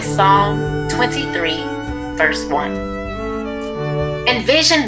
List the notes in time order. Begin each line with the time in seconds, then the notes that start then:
0.00 D3 D4 A4 F#5
1.26 D4
1.56 C#4
1.87 B3 B4
2.20 A3
2.52 G3 E5
3.14 A3 C#4 A4
3.44 D5
3.74 D3 F#4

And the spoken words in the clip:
Psalm 23, verse 1. Envision